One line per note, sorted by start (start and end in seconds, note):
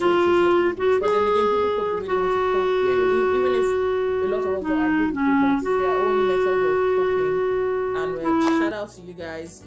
0.00 0.75 F4
0.77 1.00 F#4
1.00 2.03 G#4
2.06 4.61 F#4
4.61 5.12 D#4
5.12 5.62 C#4
5.62 8.18 F#4
8.21 8.71 E4